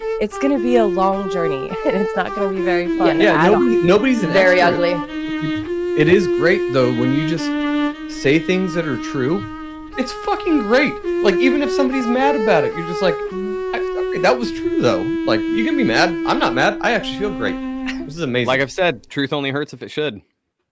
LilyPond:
\new Staff \with { instrumentName = "viola" } { \time 4/4 \tempo 4 = 106 a'8 g'8 f'4 g'4 a'4 | g'8 f'8 e'4 f'4 d'4~ | d'4 dis'4 f'2 | dis'4 d'4 dis'2~ |
dis'4. gis'2 f'8~ | f'8 fis'8 gis'8 a'4 gis'4 fis'8~ | fis'4. e'2~ e'8~ | e'2 c'2 | }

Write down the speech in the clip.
it's going to be a long journey and it's not going to be very fun. Yeah, at all. nobody, nobody's an Very expert. ugly. It is great though when you just say things that are true. It's fucking great. Like even if somebody's mad about it, you're just like. Mm-hmm. I'm sorry, that was true though. Like you can be mad. I'm not mad. I actually feel great. This is amazing. Like I've said, truth only hurts if it should.